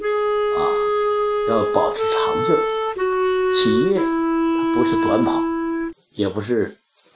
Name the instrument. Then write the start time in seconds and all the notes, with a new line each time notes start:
clarinet
0.00 G#4
1.96 A4
2.96 F#4
3.94 E4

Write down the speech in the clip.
啊，要保持长劲儿。企业它不是短跑，也不是